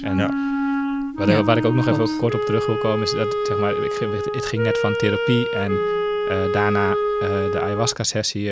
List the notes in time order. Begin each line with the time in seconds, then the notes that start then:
0.00 C#4
1.13 D#4
2.26 G#4
4.55 A#4
5.66 G#4